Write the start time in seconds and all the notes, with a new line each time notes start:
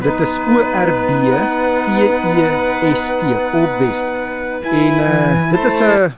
0.00 B3 D#4 B4
1.29 F#5
4.62 E4 G#5
5.07 E3
5.53 A3 C5 A5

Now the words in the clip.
dit is O R B V E S T Opwest. En uh dit is 'n